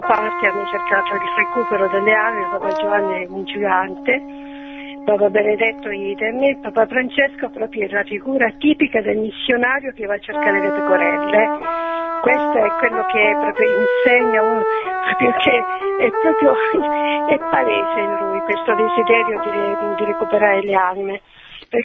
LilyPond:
\new Staff \with { instrumentName = "trombone" } { \time 4/4 \tempo 4 = 93 f'1 | dis'4 cis'2.~ | cis'1~ | cis'1 |
d'2 e'4 d'8 e'8 | fis'8 d'8 b'4 a'4 fis'4~ | fis'8 g'8 a'4 d'4 e'4~ | e'4 f'4 e'2 | }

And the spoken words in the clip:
parte hanno cercato il recupero delle anime, Papa Giovanni è un gigante, Papa Benedetto idem, e Papa Francesco proprio è la figura tipica del missionario che va a cercare le pecorelle. Questo è quello che proprio insegna, un, proprio che è proprio è palese in lui questo desiderio di, di recuperare le anime. Per